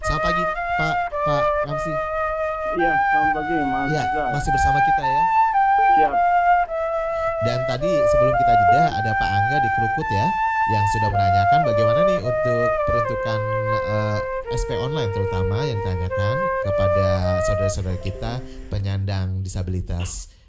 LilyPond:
\new Staff \with { instrumentName = "flute" } { \time 4/4 \tempo 4 = 108 dis''4 f''4 d''4 dis''4~ | dis''4 g''4 fis''2 | g''4 a''4 g''4 f''4 | e''2 d''4 f''4 |
g''2 a''2 | f''4 d''4 dis''4 d''8 c''8~ | c''2 ais'2~ | ais'4 c''4 d''4 dis''4 | }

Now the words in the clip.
Selamat pagi, Pak Pak Ramzi. Iya, selamat pagi Mas Ya, Rizal. masih bersama kita ya. Siap. Dan tadi sebelum kita jeda ada Pak Angga di Krukut ya yang sudah menanyakan bagaimana nih untuk peruntukan eh, SP online terutama yang ditanyakan kepada saudara-saudara kita penyandang disabilitas